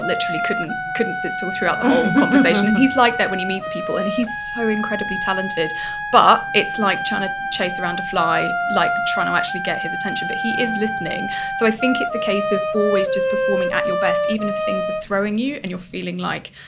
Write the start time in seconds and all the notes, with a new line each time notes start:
0.00 F5
0.67 F#5
3.59 D#5
4.25 G#5
6.25 G5
8.16 F5
9.47 G5
11.78 F5
12.09 D#5
12.74 D5
13.06 C5
13.70 D5
14.37 D#5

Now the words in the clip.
Literally, couldn't couldn't sit still throughout the whole conversation. And he's like that when he meets people, and he's so incredibly talented. But it's like trying to chase around a fly, like trying to actually get his attention. But he is listening. So I think it's a case of always just performing at your best, even if things are throwing you and you're feeling like